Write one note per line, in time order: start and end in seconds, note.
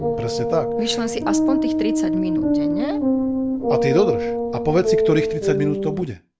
0.00 1.20 A#3
1.21 2.41 D#4
2.42 3.00 D4
3.00 3.60 C4
3.63 4.82 A#3
4.82 5.41 A3
5.41 6.01 G3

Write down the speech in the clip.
Presne tak. Vyčlen si aspoň tých 30 minút denne. A ty dodrž. A povedz si, ktorých 30 minút to bude.